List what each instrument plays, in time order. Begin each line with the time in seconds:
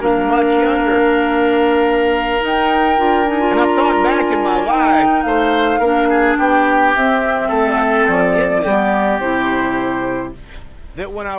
0.00 bassoon A#3, clarinet D4, oboe A#4, flute F5
2.40 clarinet D#4, bassoon D#4, flute G5
2.97 bassoon D4, clarinet F4
3.26 clarinet D#4, flute G#5
3.39 clarinet F4
3.53 flute A#5
4.12 flute G#5
4.67 bassoon D#4, clarinet D#4, flute G5
5.22 bassoon A3, oboe C5, flute F5
5.79 bassoon A#3, clarinet D4, oboe A#4
6.09 oboe G#4
6.36 bassoon B3, oboe G4, flute G5
6.95 bassoon C4, clarinet C4, flute E5
7.48 bassoon A3, oboe A4
8.07 bassoon F3, flute D5
8.63 bassoon G3, clarinet B3, oboe G4
9.19 bassoon C3, clarinet E4, flute C5